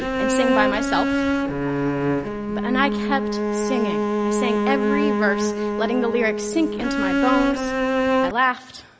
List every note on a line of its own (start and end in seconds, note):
0.00 0.74 C4
0.74 1.49 C#4
1.49 2.23 C#3
2.23 6.79 G#3
6.83 7.55 C#4
7.55 8.31 C4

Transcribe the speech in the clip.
and sing by myself. But, and I kept singing. I sang every verse, letting the lyrics sink into my bones. I laughed.